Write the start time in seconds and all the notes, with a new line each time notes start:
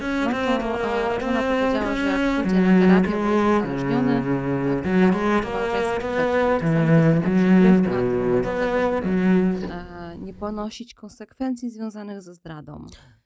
0.00 C#4
0.31 C4
0.60 A#3
1.20 C4
1.84 C#4
2.44 F#3
3.06 G#3
3.63 C#3
4.84 F#3
5.12 G#3
5.42 A#3
6.00 B3
6.61 E3
7.25 F#3
7.86 B2
8.43 B3
9.02 F#3